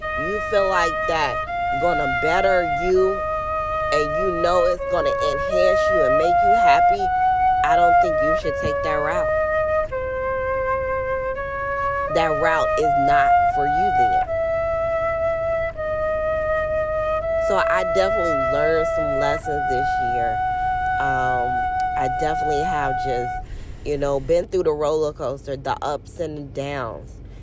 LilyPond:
\new Staff \with { instrumentName = "flute" } { \time 4/4 \tempo 4 = 82 dis''2 f''2 | dis''2~ dis''8 cis''4 dis''8~ | dis''8 f''4 fis''4 f''8 dis''8 cis''8~ | cis''8 dis''4 c''2 cis''8~ |
cis''8 dis''4 f''4 fis''4 e''8~ | e''4. dis''2 e''8~ | e''2~ e''8 fis''4.~ | fis''1 | }